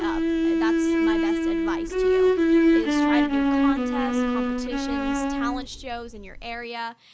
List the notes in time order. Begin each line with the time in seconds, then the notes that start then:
0.00 E4
1.90 F#4
2.37 E4
2.85 D4
3.29 C#4
3.76 B3
4.70 C#4